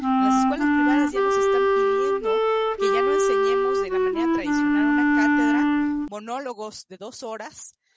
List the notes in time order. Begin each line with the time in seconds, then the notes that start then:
0.00 C4
0.56 D4
1.12 G4
2.20 A4
2.78 G4
3.87 F#4
4.12 E4
4.43 D4